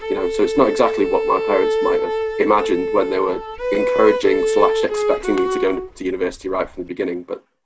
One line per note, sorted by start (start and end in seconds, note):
0.00 3.58 A4
3.58 4.22 B4
4.22 4.88 A4
4.89 5.21 G#4
5.23 5.88 F#4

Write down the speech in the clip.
You know, so it's not exactly what my parents might have imagined when they were encouraging slash expecting me to go to university right from the beginning, but